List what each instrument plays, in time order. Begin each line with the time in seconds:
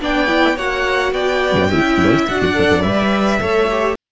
0.00 cello B3, viola D4, violin D5 G5
0.27 viola E4
0.56 cello A#3, viola F#4, violin C#5 F#5
1.12 cello B3, violin D5 G5
1.69 cello C#4, viola E4, violin E5
2.27 cello D4, viola F#4, violin F#5
2.40 violin D5
2.53 viola A4
2.82 cello G3, viola B4, violin E5
3.39 cello A3, viola A4, violin C#5
3.70 viola G4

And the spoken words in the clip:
What the fuck? ja, also läuft auf jeden Fall bei euch, hätte ich gesagt.